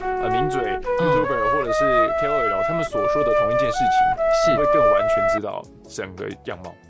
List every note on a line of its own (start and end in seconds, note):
0.00 0.81 F#4
0.84 1.23 B4
1.23 1.65 C#5
1.66 2.07 D#5
2.07 2.90 E5
2.91 3.73 D5
3.73 4.14 F#5
4.16 4.57 E5
4.57 4.98 D5
4.98 5.38 E5